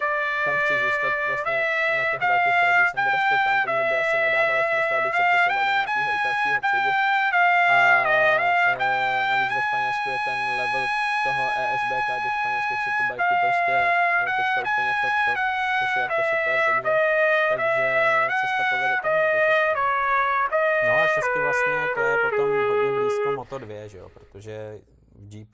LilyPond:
\new Staff \with { instrumentName = "trumpet" } { \time 4/4 \tempo 4 = 82 d''2 e''4 f''4 | g''4 e''2 f''8 g''8 | gis''4 g''4 f''4 dis''8 f''8 | g''4 gis''2.~ |
gis''2 f''4. fis''8 | gis''4 fis''4 e''4 dis''4 | e''4 fis''4 dis''4 cis''4 | dis''4 b'4 ais'8 gis'4. | }